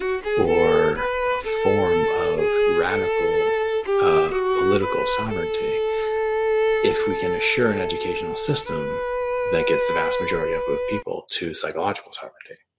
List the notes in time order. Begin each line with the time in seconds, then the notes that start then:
0.00 F#4
0.24 G#4
0.47 A4
0.95 B4
1.44 A4
2.37 G#4
2.88 A4
3.85 G4
4.31 F#4
4.80 B4
5.29 A4
8.65 B4